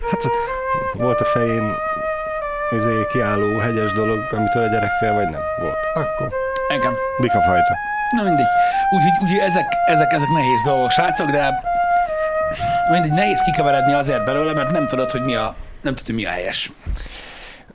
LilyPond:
\new Staff \with { instrumentName = "flute" } { \time 4/4 \tempo 4 = 124 ais'4 c''4 d''4 dis''4~ | dis''4 d''2 dis''4~ | dis''4 f''2 dis''4~ | dis''4 c''2 f''4 |
gis''4 f''4 g''4 gis''4 | f''4 ais''4 fis''4 gis''8 fis''8 | f''4 dis''4 f''4 fis''4 | f''4 dis''2. | }